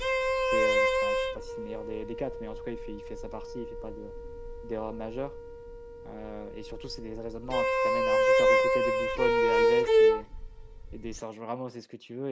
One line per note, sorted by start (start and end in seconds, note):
0.00 1.35 C5
1.35 7.49 A#4
7.51 9.16 C5
9.16 9.84 A#4
9.86 10.20 A4